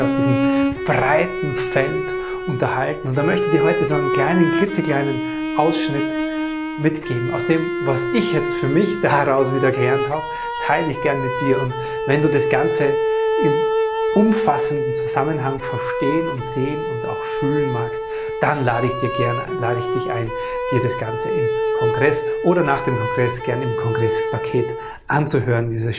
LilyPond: \new Staff \with { instrumentName = "violin" } { \time 4/4 \tempo 4 = 77 cis'4 fis'2. | gis'4 fis'8 e'8 dis'2~ | dis'4 f'2. | fis'8 gis'8 ais'4 b'4 a'4~ |
a'1 | b'4 a'2. | cis''4 fis'4 b'4 a'4~ | a'4 b'4 a'2 | }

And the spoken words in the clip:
aus diesem breiten Feld unterhalten. Und da möchte ich dir heute so einen kleinen, klitzekleinen Ausschnitt mitgeben. Aus dem, was ich jetzt für mich daraus wieder gelernt habe, teile ich gern mit dir. Und wenn du das Ganze im umfassenden Zusammenhang verstehen und sehen und auch fühlen magst, dann lade ich dir gerne, lade ich dich ein, dir das Ganze im Kongress oder nach dem Kongress gern im Kongresspaket anzuhören, dieses